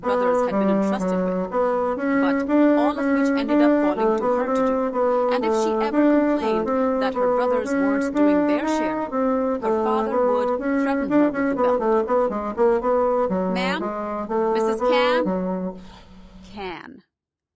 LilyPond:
\new Staff \with { instrumentName = "bassoon" } { \time 4/4 \tempo 4 = 122 b4 g4 fis4 b4 | cis'4 d'4 cis'4 d'4 | a8 b8 c'4 b4 a4 | d'4 a8 c'4 b4 cis'8~ |
cis'8 d'4 dis'4 c'4 a8~ | a8 b4 cis'4 d'8 cis'8 b8 | a8 b8 gis8 ais8 b4 fis4 | gis4 a4 b4 fis4 | }